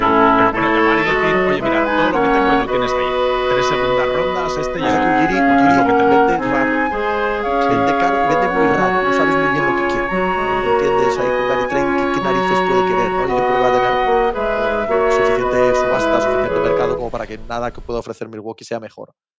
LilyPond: <<
  \new Staff \with { instrumentName = "flute" } { \time 4/4 \tempo 4 = 113 a'4 cis''4 dis''4 e''8 gis''8 | fis''4 dis''2.~ | dis''4 fis''4 f''4 fis''4 | gis''2 f''2 |
fis''4 gis''2 ais''4~ | ais''4 gis''2 ais''4~ | ais''4 fis''2 e''4~ | e''4 dis''4 e''4 cis''4 | }
  \new Staff \with { instrumentName = "oboe" } { \time 4/4 e'4 a'2 b'4 | cis''4 b'2.~ | b'4 gis'2 ais'4 | gis'4 c''4 cis''2~ |
cis''1~ | cis''4 dis''4 cis''2~ | cis''4 dis''2 b'4 | cis''4 b'2. | }
  \new Staff \with { instrumentName = "clarinet" } { \time 4/4 cis'4 e'4 fis'4 e'8 dis'8 | cis'4 fis'2.~ | fis'4 dis'4 cis'2 | dis'4 gis'2. |
cis'8 fis'4. f'4 fis'4~ | fis'2 f'4 fis'4~ | fis'2. gis'4 | fis'2 e'8 fis'8 gis'4 | }
  \new Staff \with { instrumentName = "bassoon" } { \time 4/4 a,4 a4 gis8 fis8 gis4 | ais4 b2.~ | b4 c'4 cis'4 ais4 | c'4 gis4 cis'4. b8 |
ais8 fis8 cis'4 cis4 fis8 gis8 | ais4 b4 cis'4 fis4~ | fis4 b4. ais8 gis4 | ais4 b4 gis4 e4 | }
>>